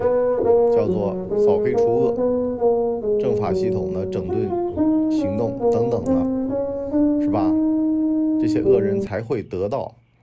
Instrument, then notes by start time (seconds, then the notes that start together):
tuba
0.00 B3
0.44 A#3
0.86 F#3
1.29 G#3
1.73 A#3
2.16 B3
2.58 A#3
3.01 G#3
3.47 F#3
4.28 F#4
4.50 F4
4.76 D#4
5.18 C#4
5.60 A#3
6.05 C4
6.49 C#4
6.91 D4
7.32 D#4
8.63 G3